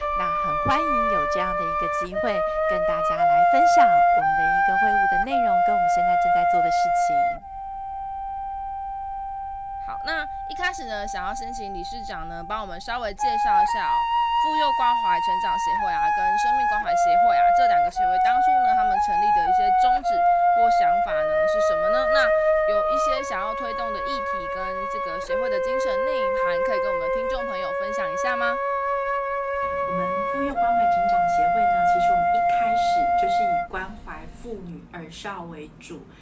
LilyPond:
\new Staff \with { instrumentName = "flute" } { \time 4/4 \tempo 4 = 57 d''2 dis''4 f''4 | g''4 f''2 g''4~ | g''1~ | g''8 gis''8 ais''2 gis''4 |
f''4 fis''4 gis''8 fis''8 f''4 | dis''2 cis''2 | c''2 cis''2~ | cis''4 f''2. | }